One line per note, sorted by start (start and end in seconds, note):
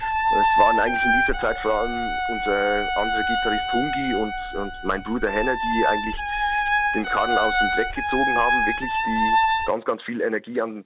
0.00 0.86 A5
0.86 1.30 G5
1.33 5.26 F#5
5.26 6.14 A5
6.16 7.03 G#5
7.03 7.91 F#5
7.95 8.80 G#5
8.80 9.69 A5